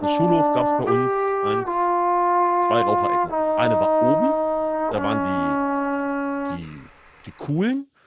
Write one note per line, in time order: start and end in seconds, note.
0.00 0.82 D4
0.86 1.66 G4
1.66 3.29 F4
3.29 4.94 D#4
4.96 6.60 C#4